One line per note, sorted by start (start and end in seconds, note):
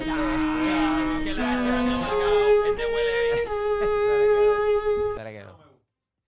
0.00 1.37 D#4
1.37 2.06 B3
2.07 2.76 G#4
2.77 3.46 A#4
3.46 5.17 G#4